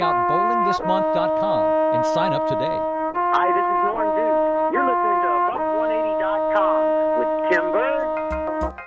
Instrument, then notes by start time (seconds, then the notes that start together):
trombone
0.00 F4
0.80 D#4
3.14 F4
3.96 D#4
4.73 F4
5.56 D#4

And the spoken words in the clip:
out bowlingthismonth.com and sign up today. Hi, this is Norm Duke. You're listening to Above180.com with Tim Berg.